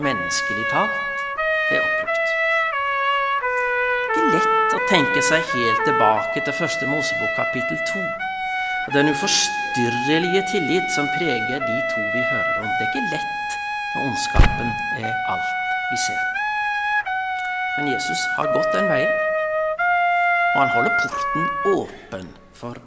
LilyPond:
\new Staff \with { instrumentName = "trumpet" } { \time 4/4 \tempo 4 = 88 cis''2 dis''4 e''4 | cis''4 b'4 a'4 b'4 | cis''8 a'8 e''2. | fis''4 gis''2 fis''4~ |
fis''4 e''4. fis''8 gis''4~ | gis''2 fis''2 | gis''4 fis''2 dis''4~ | dis''4 f''2 cis''4 | }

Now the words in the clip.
menneskelig talt er oppbrukt. Ikke lett å tenke seg helt tilbake til første Mosebok kapittel 2 og den uforstyrrelige tillit som preger de to vi hører om. Det er ikke lett når ondskapen er alt vi ser. Men Jesus har gått den veien, og han holder porten åpen for